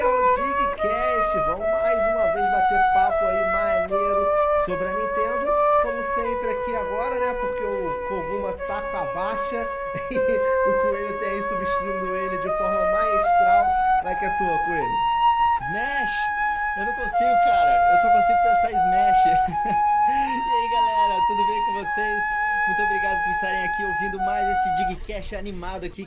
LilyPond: \new Staff \with { instrumentName = "flute" } { \time 4/4 \tempo 4 = 77 b'8 cis''8 dis''4 e''4 fis''4 | e''4 d''4 cis''4 d''8 cis''8 | b'2. cis''4~ | cis''4 c''4 cis''2 |
dis''4 f''8 fis''8 gis''4 ais''4 | gis''2 f''2 | fis''4 gis''4 ais''2 | gis''2. fis''4 | }